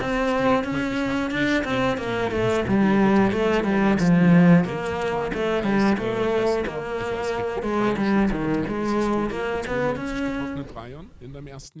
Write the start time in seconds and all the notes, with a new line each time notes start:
0.00 C4
0.63 C#4
1.30 D4
1.64 C4
1.97 A#3
2.31 A3
2.68 G3
3.32 A3
3.64 G3
3.99 F3
4.64 A#3
5.33 A3
5.63 G3
5.98 A3
6.66 A#3
7.62 G#3
7.96 G3
8.31 D#3
8.68 G#3
9.30 A#3
9.67 B3
9.96 C#4